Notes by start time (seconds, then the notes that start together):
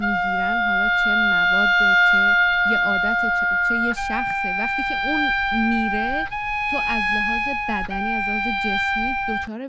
0.00 F5
3.95 G5
6.30 G#5
7.89 G5